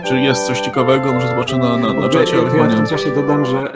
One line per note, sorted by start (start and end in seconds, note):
0.00 0.74 G3
0.00 0.74 D4
0.00 0.72 B4
0.00 0.73 G5
0.73 1.10 A3
0.73 1.46 A4
0.73 1.10 C5
0.73 1.45 F5
1.10 1.47 B3
1.10 1.46 D5
1.46 2.17 C4
1.46 2.18 G4
1.46 1.83 E5
1.46 2.19 E5
1.83 2.92 C5
2.17 2.90 F3
2.17 2.91 A4
2.17 3.60 D5
2.91 3.60 G3
2.91 3.26 G4
2.91 3.60 B4
3.26 3.60 F4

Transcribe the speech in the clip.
czy jest coś ciekawego, może zobaczę na, na, na czacie, ja chyba w tym czasie dodam, że